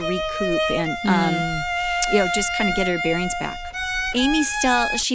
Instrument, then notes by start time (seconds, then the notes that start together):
violin
0.00 D#5
0.84 F5
3.72 F#5
4.17 G#5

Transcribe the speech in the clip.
recoup and, um, Mm. you know, just kind of get her bearings back. Amy still, she